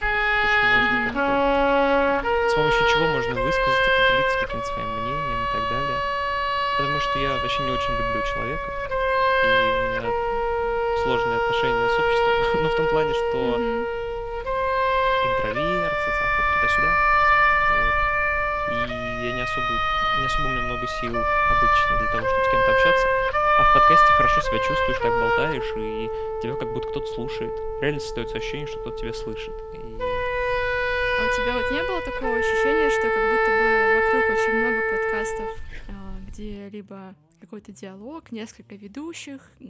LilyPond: \new Staff \with { instrumentName = "oboe" } { \time 4/4 \tempo 4 = 54 gis'4 cis'4 ais'4 c''4 | cis''1 | c''4 ais'2.~ | ais'4 c''4 d''2~ |
d''4 dis''2 d''4 | c''4 d''4 c''8 ais'8 a'4~ | a'2. b'4~ | b'4 a'2. | }